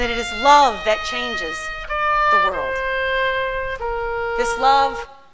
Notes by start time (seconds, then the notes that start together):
0.01 F5
0.61 D#5
1.88 D5
2.52 C5
3.79 A#4